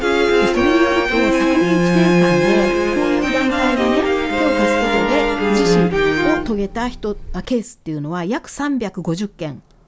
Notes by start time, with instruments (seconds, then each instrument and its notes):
0.00 cello C#4, viola F4, violin G#4 F5
0.30 cello C4
0.54 cello A#3, violin C#5 G5
1.08 cello C4, viola E4, violin C5
1.33 violin G#5
1.60 cello F3, viola F4
2.42 cello G3
2.73 cello G#3
2.96 cello A#3
3.22 cello C4, viola D#4, violin G5
3.48 viola D4, violin F5
3.76 viola D#4, violin G4 D#5
4.03 cello A#3, violin F5
4.28 cello G#3, violin C5
4.82 viola D4, violin A#4
5.39 cello G3, violin G#4
5.63 cello F3
5.91 cello D#3, viola D#4, violin G4 G5
6.17 violin F4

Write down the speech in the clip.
で、それによると、昨年1年間で、こういう団体がね、手を貸すことで自死を遂げた人、ケースっていうのは約350件